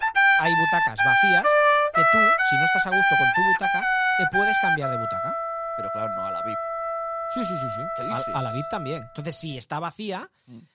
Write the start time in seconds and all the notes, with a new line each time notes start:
0.00 A5
0.14 G5
0.43 A5
0.97 G5
1.43 D5
1.94 E5
2.37 F#5
2.90 G5
3.34 A5
3.61 G5
3.81 F#5
4.32 G5
4.80 E5